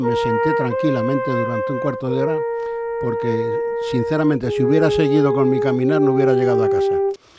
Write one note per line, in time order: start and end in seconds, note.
0.02 0.69 A#4
0.69 2.05 C5
2.07 4.43 A#4
4.43 5.78 G#4
5.78 7.15 G4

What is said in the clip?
me senté tranquilamente durante un cuarto de hora, porque sinceramente, si hubiera seguido con mi caminar, no hubiera llegado a casa.